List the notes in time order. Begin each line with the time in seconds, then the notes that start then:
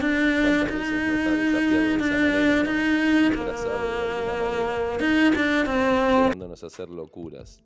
0.00 D4
0.69 D#4
1.99 D4
2.65 D#4
3.34 A#3
4.99 D#4
5.35 D4
5.65 C4